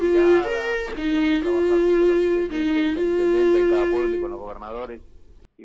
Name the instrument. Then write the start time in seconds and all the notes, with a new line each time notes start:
viola
0.00 F4
0.44 A#4
0.97 D#4
1.42 F4
2.50 D#4
2.96 F4